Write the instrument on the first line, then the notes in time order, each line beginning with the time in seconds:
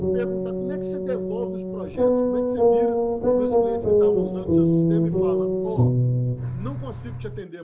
tuba
0.00 F#3
1.97 B3
2.57 A#3
3.23 B3
3.50 A#3
3.84 G#3
4.13 F#3
4.47 E3
5.12 F#3
5.76 B2